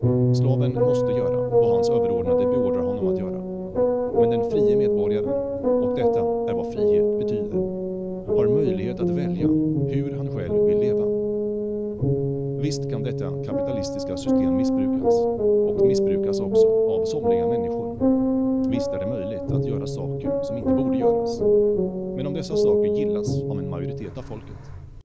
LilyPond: \new Staff \with { instrumentName = "tuba" } { \time 4/4 \tempo 4 = 80 b,4 b4 ais4 b4 | fis4 b8 ais8 gis4 cis'8 b8 | ais4 gis4 fis4 gis8 fis8 | f8 dis8 cis4 gis2 |
cis2 cis'4 c'4 | ais8 gis8 g4 a4 ais4 | c'4 cis'4 cis4 cis'8 c'8 | ais8 gis8 fis4 gis4 cis4 | }